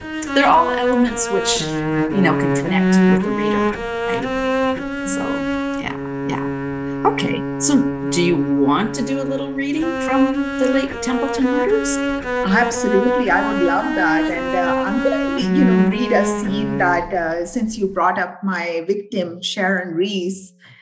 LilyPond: \new Staff \with { instrumentName = "cello" } { \time 4/4 \tempo 4 = 113 dis'8 cis'8 b4 ais4 dis4 | cis4 fis4 gis4 ais4 | c'4 cis'2 cis4~ | cis1~ |
cis2~ cis8 c'4 cis'8~ | cis'8 ais4 b8 cis'4 b8 ais8 | b4 cis'4 dis'4 c'4 | cis'4 fis4 gis4 cis4 | }